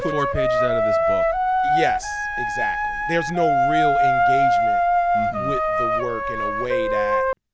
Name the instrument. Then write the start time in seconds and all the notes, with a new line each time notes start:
flute
0.00 C#5
0.34 D#5
0.67 E5
1.32 F#5
2.02 G#5
3.34 F5
5.33 D#5
5.99 C#5
6.68 C5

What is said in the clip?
four pages out of this book. Yes, exactly. There's no real engagement mm-hmm. with the work in a way that